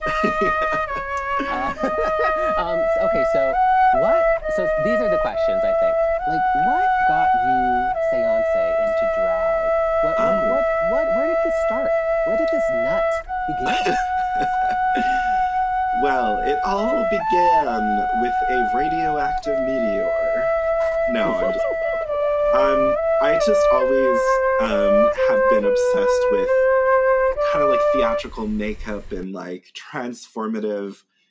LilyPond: \new Staff \with { instrumentName = "flute" } { \time 4/4 \tempo 4 = 68 dis''4 cis''4 dis''4 e''4 | fis''8 e''8 dis''4 e''4 fis''4~ | fis''4 e''2.~ | e''2. fis''4~ |
fis''2. e''8 a''8 | fis''2 e''2~ | e''4 d''4 e''8 d''8 c''4 | d''8 c''8 b'4 c''4 d''4 | }